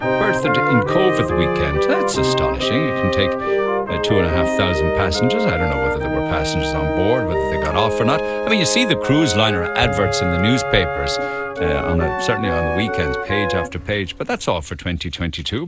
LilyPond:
<<
  \new Staff \with { instrumentName = "trumpet" } { \time 4/4 \tempo 4 = 140 g''4 f''4 dis''4 d''4~ | d''4 c''4 dis''2 | d''4 c''8 d''8 dis''2 | f''2 g''2~ |
g''4 ais''4 gis''2~ | gis''4 fis''4. f''4.~ | f''2. fis''4 | a''4 gis''4 fis''4 gis''4 | }
  \new Staff \with { instrumentName = "horn" } { \time 4/4 c''4. b'8 c''2 | b'4 g'4 c''2 | ais'4 gis'4 g'8 gis'8 ais'4 | c''4 ais'2.~ |
ais'2 c''2~ | c''2~ c''8 cis''4.~ | cis''1~ | cis''4 d''4 a'4 b'4 | }
  \new Staff \with { instrumentName = "trombone" } { \time 4/4 dis'4 f'4 g'4 gis'4 | g'8 f'8 dis'4 g'2~ | g'8 f'8 dis'2.~ | dis'4 d'4 dis'2~ |
dis'1~ | dis'2 gis'2~ | gis'2. cis'4 | fis'2. f'4 | }
  \new Staff \with { instrumentName = "tuba" } { \time 4/4 c4 d4 dis4 f4 | g4 c4 c'2 | g4 gis8 ais8 c'4 g4 | gis4 ais4 dis2 |
dis'4 g4 gis2~ | gis2. cis4~ | cis2 cis'4 a8 gis8 | fis4 b4 cis'2 | }
>>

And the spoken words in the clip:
berthed in Cobh at the weekend. That's astonishing. It can take uh, two and a half thousand passengers. I don't know whether there were passengers on board, whether they got off or not. I mean, you see the cruise liner adverts in the newspapers. Uh, on a, certainly on the weekends, page after page, but that's all for 2022.